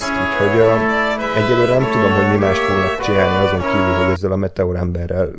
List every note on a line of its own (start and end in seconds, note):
0.00 0.30 C#4
0.00 2.07 E4
0.00 0.59 G#4
0.00 0.88 C#5
0.31 0.61 B3
0.60 1.20 A3
0.60 1.17 A4
0.88 1.18 D5
1.17 1.80 G#3
1.17 1.77 B4
1.17 1.80 E5
1.78 2.41 A3
1.78 2.38 A4
1.78 2.40 C#5
2.08 2.37 F#4
2.37 3.00 A#3
2.37 2.97 G4
2.37 2.98 C#5
2.37 3.01 E5
2.98 3.58 B3
2.98 3.59 F#4
2.98 3.58 B4
2.98 3.60 D5
3.58 4.16 C#4
3.58 4.16 E4
3.58 4.16 A#4
3.58 4.16 C#5